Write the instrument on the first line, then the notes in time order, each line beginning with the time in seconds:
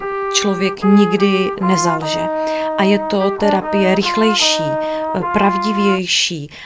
trombone
0.00 G4
0.81 G#4
1.18 G4
1.61 F4
2.00 D#4
3.19 G4
3.41 D4
3.61 D#4
4.02 F4
4.39 D#4
5.22 F4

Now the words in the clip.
člověk nikdy nezalže. A je to terapie rychlejší, eh, pravdivější